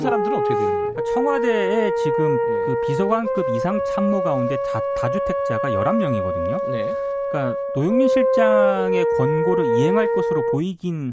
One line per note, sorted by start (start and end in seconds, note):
0.02 0.94 G#4
0.95 3.23 A#4
3.23 3.68 C5
3.68 7.83 C#5
7.88 8.76 C5
8.76 10.60 A#4